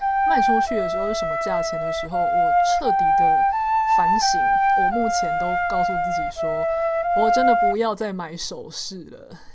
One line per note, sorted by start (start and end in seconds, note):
0.00 0.66 G5
0.66 2.08 E5
2.10 2.81 F5
2.83 3.51 G5
3.51 4.21 A5
4.21 4.91 G5
4.91 6.32 F5
6.36 7.02 E5
7.02 7.73 F5